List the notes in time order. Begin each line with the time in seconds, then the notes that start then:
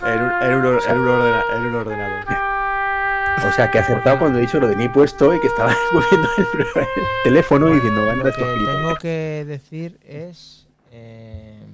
0.00 F4
0.71 A#4
1.88 G#4
2.25 G4
5.25 A#4
6.74 C5
7.52 C#5
8.24 D#5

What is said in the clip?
En un, en, un, un, ordenador. O sea, que ha acertado cuando he dicho lo de ni puesto y que estaba moviendo el, teléfono y diciendo, Lo que tengo que decir es eh,